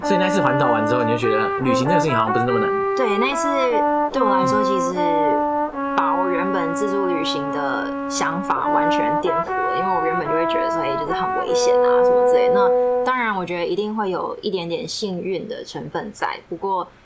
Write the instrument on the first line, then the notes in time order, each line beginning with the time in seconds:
trombone
0.01 D4
1.21 G4
1.64 C4
1.86 D4
2.07 E4
2.26 F#4
2.47 G4
3.30 E4
3.70 D4
4.14 C4
4.93 D4
5.72 C#4
8.63 D4
9.26 E4
9.47 F#4
10.24 E4
11.09 F#4
11.47 B3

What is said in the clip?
所以那次环岛完之后，你就觉得旅行这个事情好像不是那么难。对，那一次对我来说，其实把我原本自助旅行的想法完全颠覆了，因为我原本就会觉得说，哎，就是很危险啊什么之类。那当然，我觉得一定会有一点点幸运的成分在，不过。